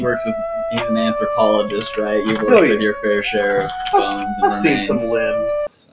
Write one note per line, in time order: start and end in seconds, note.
0.00 0.79 E5
0.79 1.59 D5
1.59 3.21 C#5
3.23 4.85 F#5
4.86 5.67 D5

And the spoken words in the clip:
works with. He's an anthropologist, right? You work Oh, yeah. with your fair share of I've, bones and I've seen some limbs.